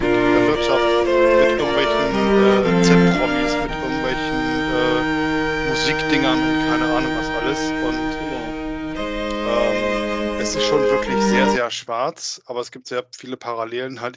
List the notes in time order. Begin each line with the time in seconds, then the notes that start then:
0.00 A#2 D4 F4 A#4
0.53 A#3 F4 A#4 D5
1.05 A3 C5
1.58 A#3 A#4 D5
1.83 A3
2.11 G3 G4 D#5
2.61 F3 C4 A4 F5
3.14 A#3 D4 A#4
3.68 D#3 D#4 G5
8.95 G#3 C5 D#5
10.53 G#4 C5
11.05 G3 A#4
11.29 D4